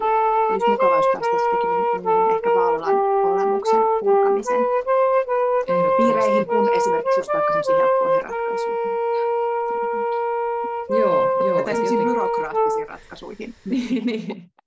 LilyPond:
\new Staff \with { instrumentName = "saxophone" } { \time 4/4 \tempo 4 = 149 a'4. ais'8 c''4 ais'4~ | ais'4 a'4 ais'4 g'4~ | g'4 a'4 g'4 b'4 | c''4 b'4 c''2 |
ais'4. c''8 d''4 c''4~ | c''8 ais'2.~ ais'8~ | ais'2. c''4~ | c''4 ais'2 a'4 | }